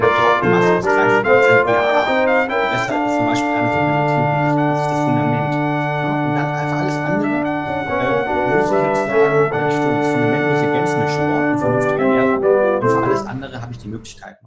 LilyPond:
<<
  \new Staff \with { instrumentName = "trumpet" } { \time 4/4 \tempo 4 = 145 d''4 c''4 ais'4 f''4 | g''4. f''8 g''4 f''4~ | f''2. fis''4~ | fis''1~ |
fis''4. e''8 fis''2~ | fis''4 e''2 fis''4~ | fis''1 | d''4 e''4 d''4 c''4 | }
  \new Staff \with { instrumentName = "horn" } { \time 4/4 ais'4 a'4 ais'4 c''4 | d''4 c''4 ais'8 a'4.~ | a'1~ | a'1~ |
a'2. cis''4 | fis'4 b'4 a'2~ | a'1 | g'2~ g'8 f'8 e'4 | }
  \new Staff \with { instrumentName = "trombone" } { \time 4/4 f'4. dis'8 d'4 c'8 f'8~ | f'8 dis'16 d'16 dis'4 e'4 d'4~ | d'1~ | d'1~ |
d'2. cis'4 | d'2 cis'4 d'4~ | d'1~ | d'4 c'4 b4 c'8 e'8 | }
  \new Staff \with { instrumentName = "tuba" } { \time 4/4 ais4 f4 g4 a4 | ais4 c'4 cis'4 d'4~ | d'4 d2.~ | d1~ |
d4 d'4. cis'8 b8 ais8 | b8 a8 g4 a4 d4~ | d2. d'4 | b4 c'4 g4 a8 g8 | }
>>